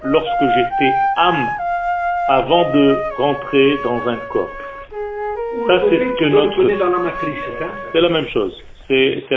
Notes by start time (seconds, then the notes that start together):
0.00 D#5
0.25 F5
0.69 G5
1.14 G#5
1.57 F5
2.47 D#5
3.10 C#5
4.91 G#4
5.36 A#4
5.79 B4
6.22 G#4
6.70 C#5